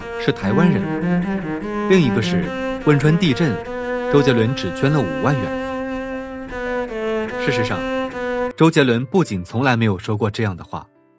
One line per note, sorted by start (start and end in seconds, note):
0.00 0.40 A#3
0.42 0.82 G3
0.82 1.02 D#3
1.02 1.22 F3
1.23 1.42 G3
1.42 1.61 D#3
1.61 2.01 G#3
2.01 2.21 G3
2.23 2.43 F3
2.45 2.81 C4
2.81 3.01 A#3
3.03 3.24 G#3
3.27 3.65 A#3
3.65 4.45 B3
4.45 6.48 C4
6.50 6.88 B3
6.88 7.29 A3
7.30 7.70 B3
7.70 8.11 C4
8.12 8.51 B3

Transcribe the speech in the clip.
是台湾人；另一个是汶川地震，周杰伦只捐了五万元。事实上，周杰伦不仅从来没有说过这样的话，